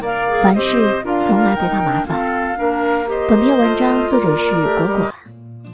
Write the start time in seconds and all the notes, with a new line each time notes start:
0.00 A#3 A#4 D5 F5
0.28 G#4
0.53 C4 G4 C5 D#5
1.02 D4 F4 A#4 F5
1.55 D#4 G5
1.82 D4
2.05 C4 F4 A4 F5
2.55 A#3 D4 A#4
3.06 G4 C5 D#5
3.60 A3 F4
4.10 A#3 A#4 D5
4.61 A3 G4
4.86 G3 D#5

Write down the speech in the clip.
凡事从来不怕麻烦》。本篇文章作者是果果。